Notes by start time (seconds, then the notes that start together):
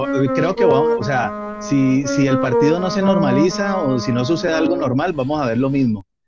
0.00 C#4
0.24 C4
0.56 A#3
0.98 G#3
2.02 C#4
2.26 C4
2.49 A#3
2.75 G#3
2.99 G3
3.48 G#3
4.47 C#3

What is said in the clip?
creo que, o sea, si, si el partido no se normaliza o si no sucede algo normal, vamos a ver lo mismo.